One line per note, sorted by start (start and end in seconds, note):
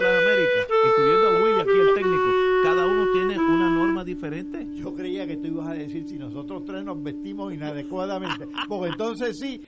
0.00 0.66 B4
0.68 1.65 A4
1.65 1.98 G4
1.99 3.32 F#4
3.34 3.98 E4
3.98 9.65 D4